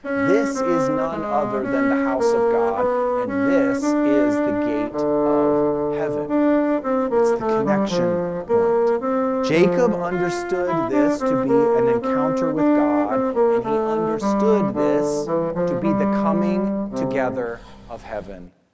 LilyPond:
\new Staff \with { instrumentName = "bassoon" } { \time 4/4 \tempo 4 = 110 cis'4 c'4 gis4 cis'4 | ais4 b4 cis'4 d'4~ | d'4 d2~ d8 d'8~ | d'8 c'8 ais8 a8 g8 f4 ais8~ |
ais8 c'4 f4 f'4 e'8 | d'8 c'8 ais4 c'4 d'4 | c'8 ais8 a4 g4 d4 | e8 f8 g2 c4 | }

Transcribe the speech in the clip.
This is none other than the house of God, and this is the gate of heaven. It's the connection point. Jacob understood this to be an encounter with God, and he understood this to be the coming together of heaven